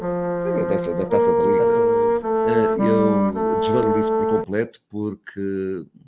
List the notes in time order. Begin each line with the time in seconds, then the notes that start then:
0.00 F3
1.09 A#3
2.22 A3
2.77 G3
3.33 A3